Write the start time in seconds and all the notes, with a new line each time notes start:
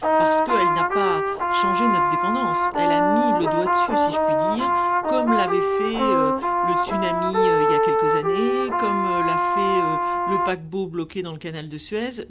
0.03 D#4
0.48 F4
0.90 G4
1.40 F4
2.74 D4
3.44 D#4
3.66 F4
3.90 D4
4.12 D#4
4.58 F4
5.04 D#4
5.27 F4
5.47 G4
5.97 C4
6.41 F4
6.89 E4
7.33 A4
8.23 G4
8.70 F4